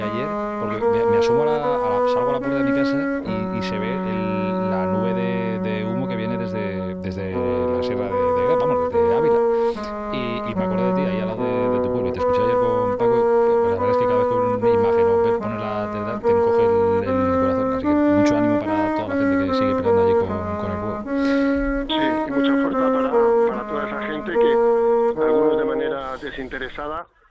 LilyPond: \new Staff \with { instrumentName = "bassoon" } { \time 4/4 \tempo 4 = 74 gis4 ais4 b4 cis'4 | fis1~ | fis4 b,4 b4 ais4 | gis4 fis4 b,4 b4 |
ais4 b4 ais4 gis4 | ais4 c'4 d'4 dis'8 cis'8 | c'8 ais8 gis4 cis'4 dis'8 cis'8 | c'8 ais8 gis4 ais4 dis4 | }